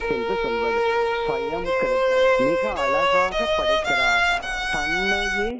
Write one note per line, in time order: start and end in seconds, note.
0.00 1.64 A#4
1.64 2.74 C5
2.76 3.31 C#5
3.31 3.84 D#5
3.84 4.39 F5
4.42 5.50 F#5